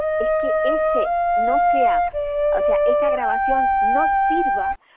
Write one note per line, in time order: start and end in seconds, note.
0.00 1.04 D#5
1.04 2.10 F5
2.12 3.17 D5
3.17 4.75 G5